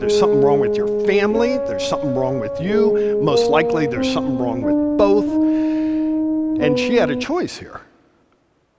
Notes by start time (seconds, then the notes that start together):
0.00 G#3
1.32 C#4
2.66 G#3
3.28 A#3
3.95 C4
4.61 D4
5.26 D#4
6.59 B3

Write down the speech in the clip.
There's something wrong with your family, there's something wrong with you, most likely there's something wrong with both. And she had a choice here.